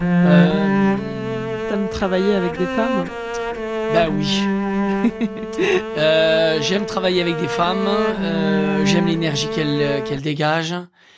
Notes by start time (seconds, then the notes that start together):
0.00 F3
0.50 G3
0.98 A3
2.03 A#3
2.55 C4
3.06 A#3
3.55 A3
4.08 G3
5.08 A3
7.12 A#3
7.64 A3
8.14 G3
9.14 A3